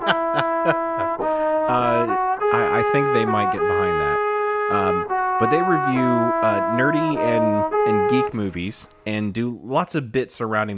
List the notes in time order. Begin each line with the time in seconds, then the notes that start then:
0.00 E4
1.21 D#4
1.81 E4
2.08 F#4
2.40 G#4
3.26 F#4
3.57 G#4
5.08 F#4
5.95 E4
7.14 D#4
7.71 G#4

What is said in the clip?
I, I think they might get behind that. Um, but they review uh, nerdy and and geek movies and do lots of bits surrounding